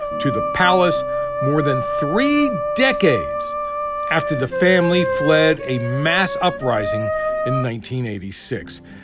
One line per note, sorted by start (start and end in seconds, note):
0.00 4.47 D5
4.50 5.56 C5
5.58 6.59 C#5
6.59 7.64 D#5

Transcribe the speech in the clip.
to the palace more than three decades after the family fled a mass uprising in 1986.